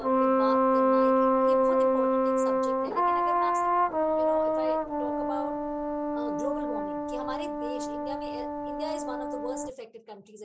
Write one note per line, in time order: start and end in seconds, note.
0.00 2.90 C4
2.94 3.91 F4
3.91 4.87 D#4
4.87 9.70 D4